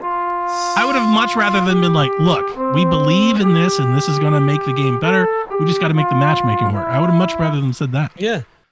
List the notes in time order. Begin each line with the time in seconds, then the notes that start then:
0.00 F4
1.68 G4
2.54 C4
3.42 G4
5.02 A4
5.50 G4
5.93 F4
6.73 E4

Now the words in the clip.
I would have much rather than been like, look, we believe in this and this is going to make the game better. We just got to make the matchmaking work. I would have much rather than said that. Yeah.